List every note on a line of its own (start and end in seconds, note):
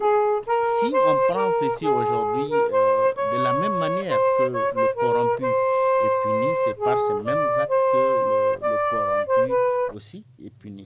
0.00 0.42 G#4
0.46 0.91 A#4
0.91 1.33 C5
1.33 1.78 A#4
1.81 2.48 G#4
2.48 2.70 A#4
2.70 3.14 C5
3.14 4.04 C#5
4.08 4.51 C5
4.51 4.73 C#5
4.74 4.94 C5
4.94 5.39 A#4
5.40 6.75 C5
6.76 7.21 G#4
7.24 7.68 D5
7.68 8.58 C5
8.60 9.26 D5
9.26 9.46 C5
9.46 9.91 B4